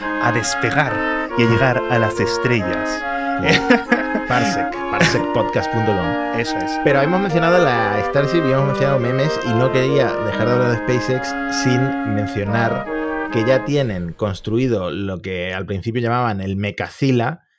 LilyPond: <<
  \new Staff \with { instrumentName = "flute" } { \time 4/4 \tempo 4 = 140 c''4 f''4 dis''4 cis''4 | c''4 cis''4 dis''4 f''4 | fis''4 gis''4 f''4 gis''4 | ais''4 g''4 gis''4 g''4 |
gis''8 g''8 f''4 g''8 f''8 dis''4 | d''4 dis''4 f''8 dis''8 d''4 | dis''4 c''4 f''2~ | f''4 dis''4 cis''4 c''4 | }
  \new Staff \with { instrumentName = "oboe" } { \time 4/4 gis'2 a'4 ais'4 | c''4 ais'4 gis'2 | ais'4 gis'2 cis''4 | ais'1 |
c''4 d''2 c''4 | b'4 c''2 ais'4~ | ais'4 gis'2.~ | gis'4 ais'4 gis'8 g'8 gis'4 | }
  \new Staff \with { instrumentName = "clarinet" } { \time 4/4 dis'4 cis'4 dis'4 f'4~ | f'2 dis'4 cis'4~ | cis'4 dis'4 cis'8 dis'8 f'4~ | f'4 dis'4 ais4 dis'4~ |
dis'4 ais'8 gis'8 g'2~ | g'2 f'2 | dis'2 cis'2~ | cis'4 ais4 dis'2 | }
  \new Staff \with { instrumentName = "bassoon" } { \time 4/4 gis4 cis'4 c'4 ais4 | a4 ais4 c'4 cis'4 | ais4 c'4 cis'4 cis4 | d'4 dis'4 d'4 dis'4 |
c'4 ais4 b4 c'4 | g4 c'8 ais8 a4 ais8 gis8 | g4 gis4 cis4 cis'4~ | cis'4 g4 dis4 gis4 | }
>>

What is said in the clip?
a despegar y a llegar a las estrellas. Pues, parsec, parsecpodcast.com. Eso es. Pero hemos mencionado la Starship y hemos mencionado memes y no quería dejar de hablar de SpaceX sin mencionar que ya tienen construido lo que al principio llamaban el Mecacila,